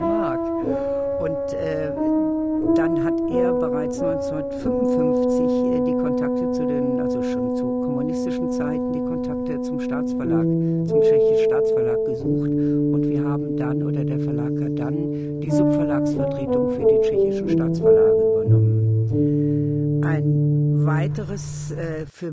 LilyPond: \new Staff \with { instrumentName = "tuba" } { \time 4/4 \tempo 4 = 91 e'4 cis'2 dis'4 | e'4 b4 cis'4 b4~ | b1~ | b2.~ b8 e8~ |
e8 a2 d4.~ | d2.~ d8 d'8~ | d'8 cis'8 b8 a8 g8 e8 a4 | a,4 d2. | }